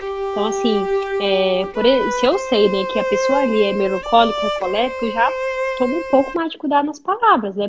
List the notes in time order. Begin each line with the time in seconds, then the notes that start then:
0.00 G4
1.74 B4
2.31 C5
4.03 D5
4.62 C5